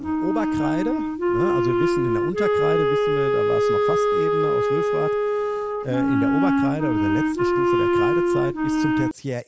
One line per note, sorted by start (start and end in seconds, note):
0.00 1.18 D#4
1.18 2.33 F4
2.33 5.86 G#4
5.88 6.75 C#4
6.75 7.34 D#4
7.35 8.52 F4
8.52 9.11 D#4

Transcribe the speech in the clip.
Oberkreide, ne, also wir wissen in der Unterkreide wissen wir, da war es noch Fastebene aus Wülfrath äh, in der Oberkreide oder der letzten Stufe der Kreidezeit bis zum Tertiär.